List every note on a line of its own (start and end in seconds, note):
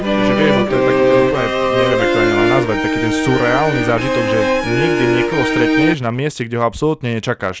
0.00 0.66 G3
0.00 0.36 D4
0.00 0.67 B4
0.00 0.70 D5
0.36 0.52 D#4
0.55 0.66 F4
0.66 1.33 C3
0.66 1.31 D#4
0.66 1.33 G4
0.66 1.34 C5
1.33 1.99 C4
1.33 1.99 G4
1.33 2.32 C5
1.33 1.97 D#5
1.97 2.65 D4
1.97 2.65 F4
1.97 2.63 F5
2.32 3.97 A#4
2.65 3.29 D#4
2.65 4.65 D#4
2.65 3.96 G5
3.29 3.95 D4
3.96 4.64 C4
3.96 4.61 C5
3.96 5.28 G#5
4.61 5.30 D4
4.61 5.30 F4
4.61 5.93 A#4
5.30 5.94 D#4
5.30 5.94 G5